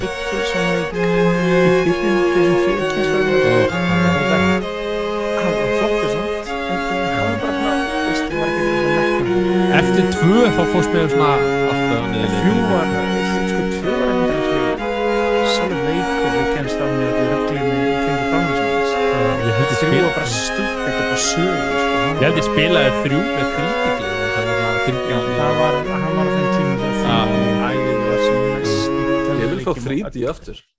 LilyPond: <<
  \new Staff \with { instrumentName = "violin" } { \time 4/4 \tempo 4 = 65 fis''4 gis''2 fis''4 | f''4 dis''2 f''4 | fis''4 gis''4 fis''2 | f''4 fis''2 dis''4 |
f''4 fis''4 dis''4 f''4~ | f''4 fis''4 gis''8 fis''8 f''4 | dis''4 f''4 fis''8 f''8 dis''4 | cis''4 dis''4 c''4 cis''4 | }
  \new Staff \with { instrumentName = "violin" } { \time 4/4 cis''4 c''4 cis''4. c''8 | cis''4 c''2 cis''4~ | cis''4 b'4 ais'4 gis'4~ | gis'4 ais'2 fis'4 |
b'4 ais'4 gis'2 | cis''2 dis''4. cis''8 | c''4 cis''2~ cis''8 b'8 | ais'2 gis'2 | }
  \new Staff \with { instrumentName = "viola" } { \time 4/4 ais'4 gis'8 fis'8 f'4 fis'4 | gis'1 | cis'8 dis'8 f'2 dis'4 | cis'2. b8 dis'8 |
gis'4 cis'4 dis'4 cis'4 | gis'4 ais'4 gis'2~ | gis'2 fis'2~ | fis'4 dis'2 e'4 | }
  \new Staff \with { instrumentName = "cello" } { \time 4/4 ais4 f4 ais4 dis4 | f8 fis8 gis2 cis'4 | ais4 gis4 fis4 gis4 | cis4 fis2 b8 ais8 |
gis4 ais4 c'4 cis'4~ | cis'8 c'8 ais4 c'4 cis'4 | gis4 cis'8 b8 ais4 b4 | fis4 g4 gis4 cis4 | }
>>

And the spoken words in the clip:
eitt Killzone leik í byrjun pleysin fjögur kynslarinnar, oh, hann var, já, hann var flottur samt, en hann var bara svona, þú veist, hann var ekki droslega metnaðföldur. eftir tvö þá fórst mér svona alltaf ja, niður þrjú var, sko, tvö var endur solid leikur þegar þú kemst fram í öllu rugglinu í kringu framlýslands. já, ég held ég Þrjú var bara já. stúpid upp á sögu, sko. ég held bara- ég spilaði þrjú með þrítiklir og það var svona þríti Já, það var, hann var á þeim tíma þegar þrýti já. æðið var sem mest í Ég vil fá tölvuleikjum og 3D öllu. aftur